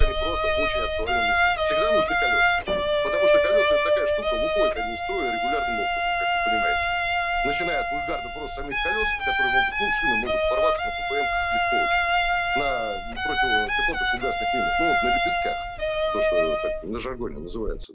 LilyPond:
\new Staff \with { instrumentName = "violin" } { \time 4/4 \tempo 4 = 114 dis''2 f''4 dis''4 | f''4 d''2. | dis''4 f''2.~ | f''1~ |
f''8 gis''4 g''4 gis''4 dis''8~ | dis''8 f''2.~ f''8~ | f''4 fis''4 gis''8 fis''8 f''4~ | f''2 dis''2 | }